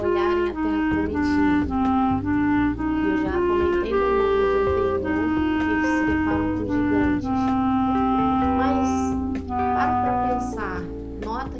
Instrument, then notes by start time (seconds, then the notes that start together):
clarinet
0.00 F4
0.52 D#4
1.10 D4
1.66 C4
2.21 D4
2.75 D#4
3.29 F4
3.88 G4
5.01 D#4
6.65 D4
7.20 C4
9.45 B3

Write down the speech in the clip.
olharem a terra prometida. E eu já comentei no vídeo anterior que eles se deparam com gigantes. Mas para para pensar, nota